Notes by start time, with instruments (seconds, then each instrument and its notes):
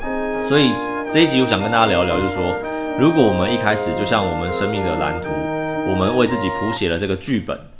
0.00 tuba C4, trombone D#4, horn G#4, trumpet G#5
0.52 tuba D4, trombone F4
0.59 horn A#4
1.05 trombone D#4, tuba D#4, trumpet G5
1.57 tuba A#3, trombone D4, trumpet F5
1.83 tuba C4, trombone D#4
2.09 tuba D4, trombone F4
2.34 tuba A#3, trombone D4
2.61 trombone D#4, tuba D#4, trumpet G5
2.87 tuba D4
3.13 tuba C4, horn C5
3.44 tuba A#3
3.68 tuba G#3, trumpet F5
3.94 tuba F3
4.17 tuba A#3, trombone D4, horn A#4
4.45 tuba G#3, trombone C4
4.71 tuba G3, trombone D4
4.96 tuba F3
5.23 tuba D#3, trombone D#4, trumpet G5
5.74 tuba D#4
6.02 trumpet G#5
6.26 tuba C#4, trombone F4, trumpet A#5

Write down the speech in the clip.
所以这一集我想跟大家聊一聊，就是说，如果我们一开始就像我们生命的蓝图，我们为自己谱写了这个剧本，